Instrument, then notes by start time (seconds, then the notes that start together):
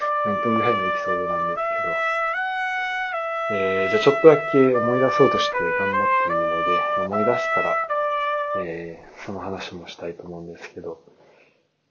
trumpet
0.00 D5
1.56 E5
2.34 F#5
3.13 E5
4.73 D5
5.53 B4
5.92 C5
6.28 D5
7.11 E5
7.88 D5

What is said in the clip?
4分ぐらいのエピソードなんですけど。えー、じゃあちょっとだけ思い出そうとして頑張ってみるので、思い出したら、えー、その話もしたいと思うんですけど。